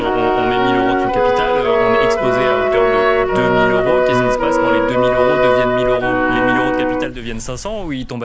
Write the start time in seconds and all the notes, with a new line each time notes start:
0.00 D#4 F#4 A#4 F#5
0.55 C#4
1.07 B3 G#4 B4
1.63 A#3 C#5 E5
2.16 G#3 F#4 B4
2.71 A#3 C#5
3.27 F#3 A#4 D#5
3.83 B3 B4
4.37 E4 A#4 C#5
4.91 F#4 B4 D#5
6.00 B2 D#4 F#4 B4